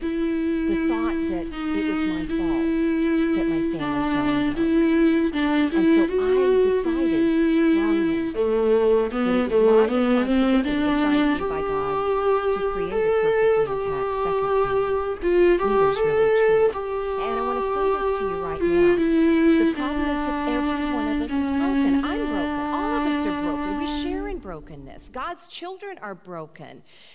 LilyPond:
\new Staff \with { instrumentName = "viola" } { \time 4/4 \tempo 4 = 79 e'2 dis'4 e'4~ | e'4 d'4 e'4 d'8 e'8 | fis'4 e'2 a4 | b8 a8 b8 c'8 d'4 g'4~ |
g'4 a'4 g'2 | f'8 g'8 a'4 g'2~ | g'8 f'8 e'4 d'2 | cis'4 d'2. | }